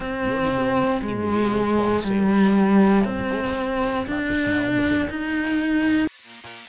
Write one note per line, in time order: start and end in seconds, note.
0.00 1.01 C4
1.01 2.03 G#3
2.03 3.04 G3
3.04 4.06 C4
4.06 5.08 D4
5.09 6.07 D#4